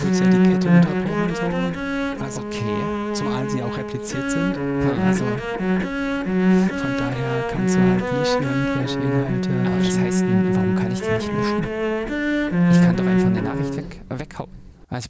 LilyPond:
\new Staff \with { instrumentName = "cello" } { \time 4/4 \tempo 4 = 139 fis4. f8 fis8 gis8 ais8 c'8 | cis'4 gis2.~ | gis4. cis'4 cis4 fis8 | gis8 ais8 fis8 cis'4 fis4 cis'8~ |
cis'8 ais4 fis4 b4 cis'8~ | cis'8 cis4 fis2~ fis8~ | fis4. a8 gis4 a4 | d'4 f4 fis4 cis4 | }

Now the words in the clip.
wird ja die Kette unterbrochen so. Also okay. Zumal sie auch repliziert sind. Hm. Also von daher kannst du halt nicht irgendwelche Inhalte. Aber löschen. was heißt denn, warum kann ich die nicht löschen? Ich kann doch einfach eine Nachricht weg, weghauen. Also